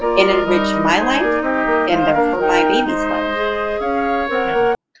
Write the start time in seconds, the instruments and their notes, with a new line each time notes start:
0.00 bassoon A#3, clarinet F4, oboe A#4, flute D5
0.27 bassoon G#3
0.45 bassoon G3, clarinet D#4, flute D#5
0.94 bassoon G#3, oboe G#4, flute C5
1.19 bassoon A#3, flute D5
1.41 bassoon C4, oboe G4, flute D#5
1.66 bassoon A#3
1.88 bassoon G#3, oboe C5, flute F5
2.12 bassoon A#3, clarinet D4, oboe A#4
2.37 bassoon D#3, clarinet D#4, flute G5
2.84 bassoon G#3, oboe C5, flute D#5
3.34 clarinet G#4
3.79 bassoon C#4, oboe C#5, flute F5
4.28 bassoon C4, clarinet A#4, flute F#5
4.52 bassoon A#3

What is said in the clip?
and enrich my life and therefore my baby's life. Yeah.